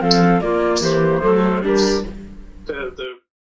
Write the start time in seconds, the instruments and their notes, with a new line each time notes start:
0.00 cello F3, viola C4, clarinet A4, flute F5
0.40 cello A#3, viola A#3, clarinet F4, flute D5
0.80 cello E3, clarinet G4, flute C5
1.21 cello F#3, viola A3, clarinet A4
1.61 cello G3, viola D4, clarinet G4, flute A#4